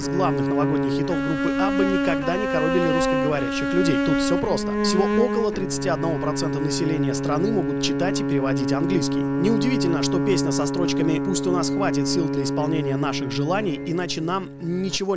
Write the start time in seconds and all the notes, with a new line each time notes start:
0.00 C#3
1.11 C#4
2.22 C4
3.35 C#4
4.42 G#3
5.57 C#3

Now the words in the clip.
из главных новогодних хитов группы Абба никогда не коробили русскоговорящих людей. Тут все просто. Всего около 31% населения страны могут читать и переводить английский. Неудивительно, что песня со строчками «Пусть у нас хватит сил для исполнения наших желаний, иначе нам ничего